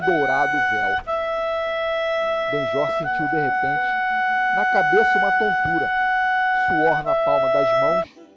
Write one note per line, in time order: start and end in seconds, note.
0.00 1.00 F#5
1.05 3.04 E5
3.04 7.04 F#5
7.04 8.04 E5